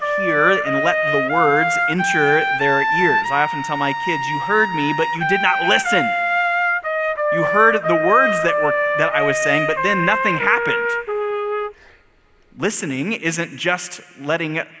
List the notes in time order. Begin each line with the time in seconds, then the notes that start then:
0.00 D5
0.64 D#5
1.29 F5
1.97 G5
2.59 A5
3.23 A#5
5.19 G5
5.84 F5
6.83 D#5
7.16 D5
7.82 D#5
8.46 D5
9.11 D#5
9.76 C5
10.39 A#4
11.07 G#4